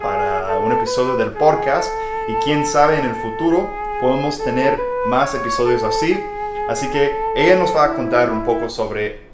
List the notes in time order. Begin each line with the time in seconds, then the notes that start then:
0.00 G#4
0.47 A4
0.85 B4
1.34 G#4
1.75 A4
3.49 G#4
4.38 A4
4.76 B4
5.20 C#5
5.64 A4
6.09 G#4
6.92 A4
7.82 E4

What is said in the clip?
para un episodio del podcast. Y quién sabe en el futuro podemos tener más episodios así. Así que ella nos va a contar un poco sobre